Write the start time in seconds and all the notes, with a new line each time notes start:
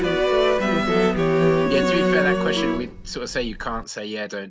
0.00 B3 F#4 B4 D5
0.29 A3
0.59 G3 B3 E5
0.86 F#3 A4
1.15 E3 G4 C#5
1.69 F#3 F#4
2.26 A#3
2.55 E4